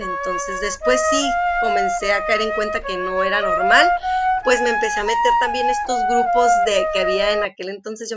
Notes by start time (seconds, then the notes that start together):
0.00 C#5
0.80 D#5
1.20 F5
2.00 D#5
2.83 C#5
3.40 D#5
3.58 F5
4.00 F#5
4.42 G#5
5.05 A#5
5.45 G#5
5.86 F#5
6.25 F5
6.65 D#5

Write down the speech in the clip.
Entonces después sí comencé a caer en cuenta que no era normal, pues me empecé a meter también estos grupos de que había en aquel entonces, yo